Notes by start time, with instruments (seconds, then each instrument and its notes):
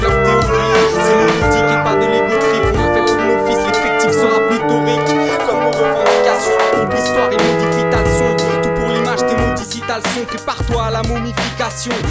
0.00 tuba G3, trombone G4, horn A#4, trumpet E5
0.25 trombone F4
0.45 tuba A3, trombone E4, horn A4, trumpet C#5
0.91 tuba F3, trombone A3, trumpet D5
1.18 tuba E3
1.39 tuba D3, trombone D4, trumpet F5
1.85 tuba G3, horn A#4, trumpet E5
2.29 tuba A3, trombone C#4, horn A4
2.55 horn G4
2.74 tuba A#3, trombone D4, horn F4, trumpet D5
3.01 tuba A3
3.19 tuba G3, horn A#4, trumpet E5
3.45 trumpet F5
3.56 trumpet G5
3.67 tuba A3, horn A4, trumpet F5
4.11 trombone C#4, trumpet E5
4.58 tuba D3, trombone D4, trumpet F#5
5.05 tuba D4
5.27 tuba C#4, trombone E4
5.50 tuba B3, trombone D4, horn D5
5.74 tuba A3, trombone C#4
5.97 tuba G#3, trombone B3, trumpet E5
6.42 tuba A3, trombone F#4, horn C#5
6.86 tuba B3, horn B4, trumpet D#5
7.31 tuba E3, trombone G#4, trumpet E5
9.15 tuba B3, trombone F#4, trumpet D#5